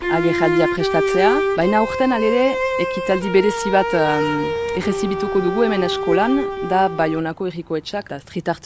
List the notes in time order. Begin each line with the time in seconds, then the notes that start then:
0.01 F4
0.78 G4
1.60 C5
3.20 A#4
4.81 G4